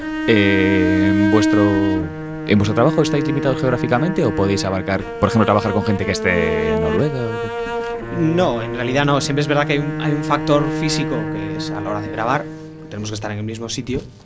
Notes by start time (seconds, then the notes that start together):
0.00 D#4
2.00 D#3
5.00 A#3
6.00 A3
7.00 A#3
8.00 A#2
9.00 D#3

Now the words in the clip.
eh, en vuestro... ¿En vuestro trabajo estáis limitados geográficamente o podéis abarcar, por ejemplo, trabajar con gente que esté en Noruega? No, en realidad no. Siempre es verdad que hay un, hay un factor físico que es a la hora de grabar. Tenemos que estar en el mismo sitio